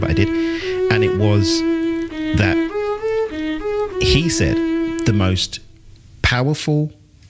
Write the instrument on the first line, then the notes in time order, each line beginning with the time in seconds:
viola
0.00 E4
0.61 F#4
1.19 E4
2.11 D#4
2.41 E4
2.69 G#4
2.99 A4
3.30 D#4
3.59 G#4
3.91 F#4
4.21 E4